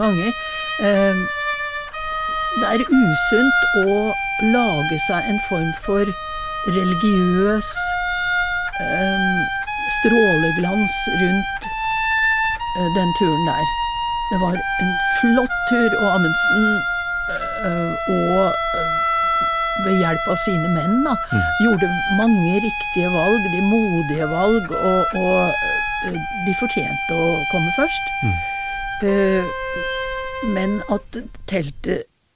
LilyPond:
\new Staff \with { instrumentName = "oboe" } { \time 4/4 \tempo 4 = 62 dis''4 d''4 dis''4 f''4 | g''2 dis''2 | f''4 g''4 gis''4 g''4 | a''4 ais''2 g''4 |
f''2 e''2~ | e''2 f''8 g''8 gis''4~ | gis''4 f''8 e''8 gis''4 g''4~ | g''2 c''2 | }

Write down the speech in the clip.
ganger. Eh, Det er usunt å lage seg en form for religiøs eh, stråleglans rundt eh, den turen der. Det var en flott tur, og Amundsen eh, og eh, ved hjelp av sine menn, da, gjorde mange riktige valg, de modige valg, og, og de fortjente å komme først. Eh, men at teltet